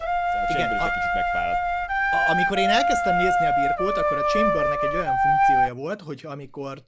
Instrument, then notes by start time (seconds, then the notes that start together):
flute
0.00 F5
1.88 G5
2.53 F5
3.76 D5
5.04 G5